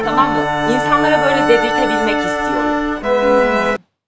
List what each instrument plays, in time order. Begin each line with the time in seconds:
0.00 cello D3, trombone D4, trumpet A4, violin F#5
1.54 cello D4
3.01 cello G#3, trombone B3, trumpet B4, violin E5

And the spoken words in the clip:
tamam mı? İnsanlara böyle dedirtebilmek istiyorum. Hmm.